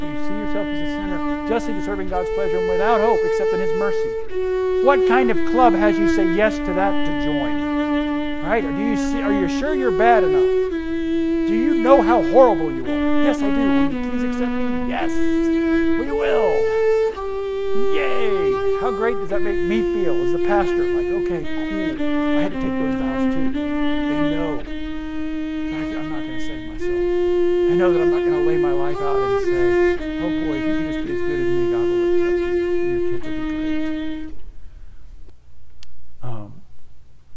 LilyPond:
\new Staff \with { instrumentName = "viola" } { \time 4/4 \tempo 4 = 56 d'2 a'2 | fis'4 e'4 d'2 | cis'4 fis'4 e'2 | d'8 cis'8 b4 e'4 a'4 |
g'2 f'2 | dis'8 d'8 c'4 d'4 dis'4~ | dis'4 f'2 g'8 f'8 | dis'4 f'2 dis'4 | }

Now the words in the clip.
Do you see yourself as a sinner justly deserving God's pleasure and without hope except in His mercy? What kind of club has you say yes to that to join? Right? Or do you see, are you sure you're bad enough? Do you know how horrible you are? Yes, I do. Will you please accept me? Yes, we will. Yay! How great does that make me feel as a pastor? Like, okay, cool. I had to take those vows too. They know that I, am not going to save myself. I know that I'm not going to lay my life out and say, oh boy, if you could just be as good as me, God will accept you and your kids will be great. Um,